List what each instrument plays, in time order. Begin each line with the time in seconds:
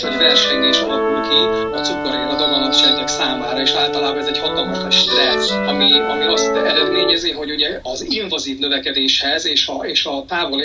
0.00 bassoon G#3, horn B3, clarinet B4, trumpet E5
0.43 horn E4, trumpet D5
0.86 bassoon A3, clarinet A4, trumpet C#5
1.30 bassoon A2
1.69 bassoon D3, horn D4, trumpet F#5
4.43 bassoon E3
4.64 bassoon F#3
5.06 bassoon B3, clarinet F#4, trumpet D5
5.27 bassoon A3
5.46 bassoon G3, clarinet B4, trumpet E5
5.71 trumpet F#5
5.80 trumpet G5
5.89 bassoon A3, clarinet A4, trumpet F#5
6.31 horn C#4, trumpet E5
6.55 trumpet D5
6.75 bassoon D3, horn F#4